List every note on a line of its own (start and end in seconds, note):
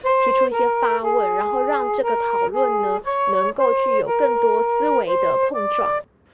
0.03 0.50 C5
0.50 1.00 A#4
1.00 2.01 G#4
2.01 2.50 A#4
2.50 3.00 G#4
3.03 3.54 C#5
3.57 4.04 C5
4.04 5.05 A#4
5.05 5.52 C5
5.52 6.02 D5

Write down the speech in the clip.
提出一些发问，然后让这个讨论呢能够去有更多思维的碰撞。